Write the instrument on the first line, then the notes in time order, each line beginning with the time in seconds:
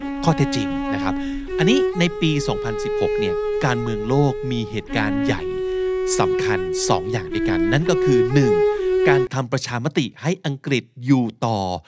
viola
0.00 C#4
1.48 F#4
1.92 G#4
4.88 C#4
5.38 F#4
7.31 E4
7.82 F#4
8.29 G#4
8.78 F#4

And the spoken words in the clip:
ข้อเท็จจริงนะครับอันนี้ในปี 2016 เนี่ย การเมืองโลกมีเหตุการณ์ใหญ่ สำคัญ 2 อย่างด้วยกัน นั่นก็คือ 1. การทำประชามติให้อังกฤษอยู่ต่อ